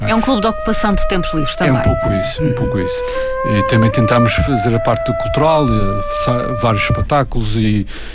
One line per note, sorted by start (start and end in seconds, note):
0.00 1.54 D#5
1.54 2.33 E5
2.35 3.13 B4
3.13 3.91 C5
3.91 4.29 D5
4.29 4.49 E5
4.50 4.69 F5
4.70 5.46 E5
5.46 7.04 D5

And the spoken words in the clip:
É um clube de ocupação de tempos livres também. É um pouco isso, um pouco isso. E também tentamos fazer a parte do cultural, eh, vários espetáculos e